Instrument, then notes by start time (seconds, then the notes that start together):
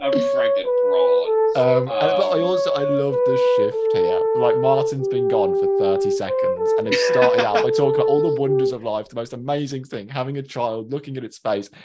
horn
0.00 C#5
0.63 B4
1.25 A4
1.55 B4
1.87 C#5
3.09 B4
3.71 A4
4.98 G4
6.26 C5
6.57 A4
6.84 B4
7.50 A4
8.45 G4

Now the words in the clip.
a pregnant broad. Um, and- but I Um, also I love the shift here. Like Martin's been gone for 30 seconds and it started out by talking about all the wonders of life, the most amazing thing, having a child, looking at its face,